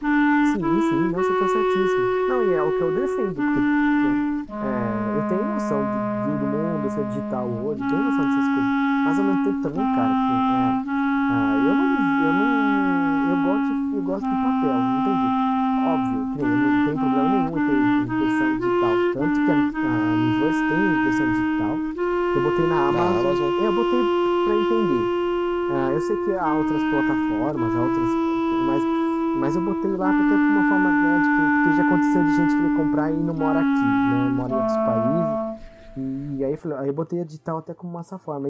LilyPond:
\new Staff \with { instrumentName = "clarinet" } { \time 4/4 \tempo 4 = 54 d'8 e'8 fis'2 d'4 | gis2. cis'4~ | cis'8. c'4 cis'2~ cis'16~ | cis'8. c'2 d'8 c'8 d'16~ |
d'16 dis'8 f'8 d'8 dis'2 f'16~ | f'2.~ f'8. dis'16~ | dis'8. e'2~ e'16 d'4~ | d'2 cis'4 a4 | }